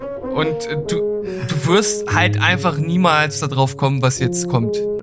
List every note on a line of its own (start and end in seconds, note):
0.00 0.19 C#4
0.22 0.42 C4
0.42 0.84 A#3
0.84 1.25 G#3
1.25 1.66 F#3
1.66 2.08 G#3
2.09 2.49 G#2
2.49 4.15 C#3
4.19 4.60 F3
4.60 4.99 G#3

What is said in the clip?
Und äh, du, du wirst halt einfach niemals darauf kommen, was jetzt kommt.